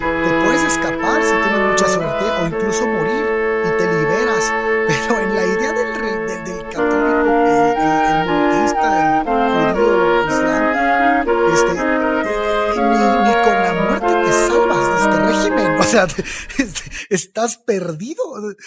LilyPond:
<<
  \new Staff \with { instrumentName = "flute" } { \time 4/4 \tempo 4 = 120 b'2 cis''4 d''4 | e''4 cis''2.~ | cis''1~ | cis''4. d''8 dis''8 f''4 g''8~ |
g''8 gis''4 g''4 f''8 dis''8 cis''8~ | cis''8 dis''4 f''4 cis''4 dis''8~ | dis''4. f''2 dis''8 | f''8 dis''8 cis''4 dis''4 c''4 | }
  \new Staff \with { instrumentName = "oboe" } { \time 4/4 gis'2 a'2 | b'4 a'2.~ | a'1~ | a'4. f'4 ais'4.~ |
ais'2~ ais'8 c''4 ais'8~ | ais'4 gis'4. ais'4 gis'8 | ais'8 c''4 cis''2~ cis''8 | c''4 ais'2 gis'4 | }
  \new Staff \with { instrumentName = "clarinet" } { \time 4/4 e'2. fis'4 | e'1~ | e'1~ | e'4. d'2 dis'8~ |
dis'8 f'4 dis'4 c'4 f'8~ | f'8 dis'4 cis'8 dis'8 f'4 dis'8~ | dis'8 gis'2 ais'4. | f'2 dis'2 | }
  \new Staff \with { instrumentName = "bassoon" } { \time 4/4 e2 a4 gis8 fis8 | gis4 a2.~ | a1~ | a4. ais2 dis'8~ |
dis'8 d'4 dis'4 a4 ais8~ | ais8 c'4 cis'4 ais4 c'8~ | c'8 gis4 cis'8 c'8 ais8 gis8 g8 | a4 ais8 gis8 g4 gis4 | }
>>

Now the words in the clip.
te puedes escapar si tienes mucha suerte o incluso morir y te liberas. Pero en la idea del, del, católico, el, el, el, monoteísta, el judío, islam, este, eh, ni, ni, con la muerte te salvas de este régimen, o sea, este, estás perdido.